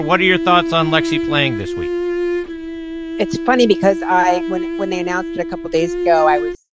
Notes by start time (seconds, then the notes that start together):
0.00 E4
1.63 F4
2.45 E4
5.76 F4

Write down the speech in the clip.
What are your thoughts on Lexi playing this week? It's funny because I when when they announced it a couple days ago, I was